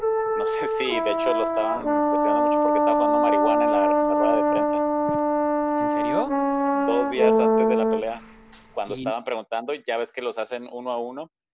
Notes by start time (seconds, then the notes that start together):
0.00 A4
0.90 E4
1.80 D4
6.26 C#4
7.14 A3